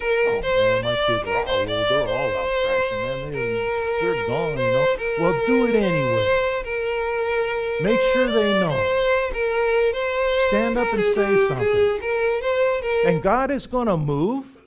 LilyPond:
\new Staff \with { instrumentName = "violin" } { \time 4/4 \tempo 4 = 145 ais'4 c''4 d''4 ais'8 c''8 | d''4 c''2. | ais'2. c''4 | ais'2 c''2 |
ais'2. c''4 | d''4 c''4. ais'4. | c''2 ais'8 gis'8 g'4 | gis'4 ais'4 c''4 ais'4 | }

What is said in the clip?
Oh man, my kids are all old. They're all out thrashing, man. They, they're gone, you know. Well, do it anyway. Make sure they know. Stand up and say something. And God is going to move.